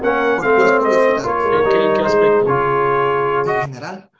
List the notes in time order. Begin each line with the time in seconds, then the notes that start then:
0.00 A#3 C#4 A#4 F#5
0.41 A3 C4 C5 F5
0.60 C#5
0.80 C5 D#5
1.23 A#3 F4 A#4 C#5
1.43 G#3
1.55 A#3
1.64 G3 D#4
2.03 G#3 G#4 C5
2.45 C#3 F4 C#5
3.45 F#4 D#5